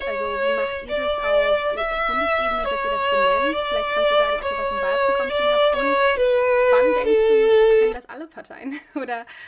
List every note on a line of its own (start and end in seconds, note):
0.00 0.86 C#5
0.88 1.76 D5
1.76 2.65 E5
2.65 3.53 C#5
3.53 4.41 D5
4.42 5.30 C#5
5.30 5.74 D5
5.74 6.16 C#5
6.16 7.04 B4
7.04 7.92 A4